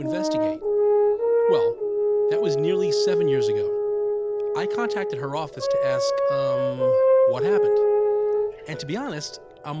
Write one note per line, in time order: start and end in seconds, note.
0.00 0.59 D#4
0.61 1.18 G#4
1.18 1.77 A#4
1.77 5.59 G#4
5.59 6.76 C#5
6.78 7.36 C5
7.36 8.53 G#4